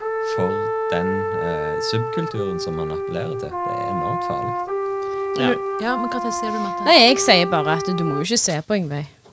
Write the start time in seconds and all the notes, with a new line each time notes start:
0.00 A4
2.34 G4
3.50 F4
4.67 G4
5.86 F4
7.07 G4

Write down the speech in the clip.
for den eh, subkulturen som han appellerer til. Det er enormt farlig. Ja. ja, men hva sier du, Mette? Nei, jeg sier bare at du må jo ikke se på Ingveig.